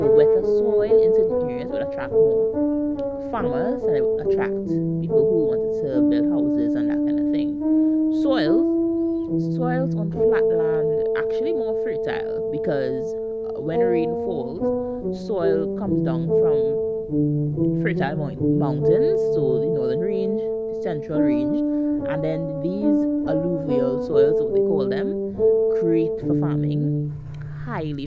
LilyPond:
\new Staff \with { instrumentName = "tuba" } { \time 4/4 \tempo 4 = 71 a8 gis8 a8 b8 cis'8 a8 d'8 cis'8 | b8 a8 g8 e8 a4 d'4~ | d'4 dis'4 e'4 e4 | a1~ |
a16 ais4 b8 fis8 g8 e8 a8.~ | a16 d8 e8 fis8 d8 a4.~ a16~ | a4 d'4 cis'4 d'8 cis'8 | b8 a8 g4 a4 d4 | }